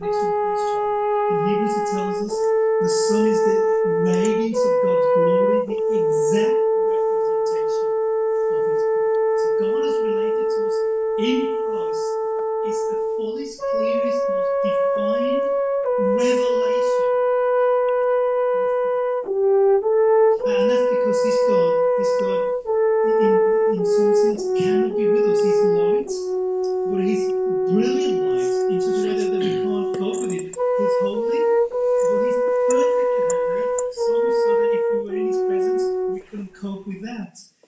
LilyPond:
\new Staff \with { instrumentName = "horn" } { \time 4/4 \tempo 4 = 53 gis'2 a'2 | b'4 a'2.~ | a'1 | cis''2 b'2~ |
b'4 g'8 a'8 b'2 | a'4 gis'8 fis'8 gis'4 fis'4~ | fis'2. b'8 ais'8 | b'2 ais'4 fis'4 | }